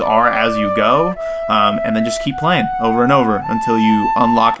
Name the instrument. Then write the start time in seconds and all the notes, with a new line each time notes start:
flute
0.00 D5
1.14 E5
2.28 F#5
3.41 A5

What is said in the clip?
are as you go. Um, and then just keep playing over and over until you unlock